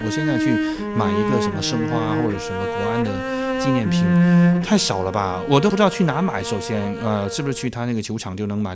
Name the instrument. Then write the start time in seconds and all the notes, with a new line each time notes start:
cello
0.00 D#4
0.78 G#3
1.52 D#3
2.31 A#3
3.05 C4
3.84 F3
4.65 A#3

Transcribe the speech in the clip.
我现在去买一个什么申花或者什么国安的纪念品。太少了吧，我都不知道去哪买。首先，呃，是不是去他那个球场就能买？